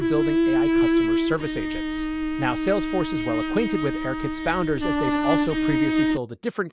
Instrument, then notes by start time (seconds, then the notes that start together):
viola
0.00 E4
1.39 D#4
4.80 D4
5.49 D#4